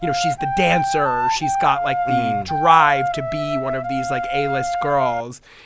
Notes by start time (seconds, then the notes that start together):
0.00 F5
0.37 G5
1.03 A5
1.41 G5
1.73 F5
2.47 G5
2.78 F5
3.13 E5
3.83 F5